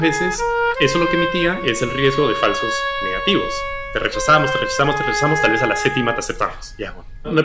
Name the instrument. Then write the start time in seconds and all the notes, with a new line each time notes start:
oboe
0.00 G#4
0.38 A#4
0.75 C5
1.50 C#5
4.12 C5
4.83 G#4